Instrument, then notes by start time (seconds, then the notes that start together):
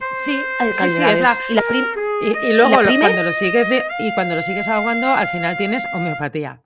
trumpet
0.00 C5
1.56 A#4
1.96 G#4
2.33 D#5
3.89 F5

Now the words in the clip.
Sí, sí, sí, es la... Y, luego cuando lo sigues y cuando lo sigues aguando, al final tienes homeopatía.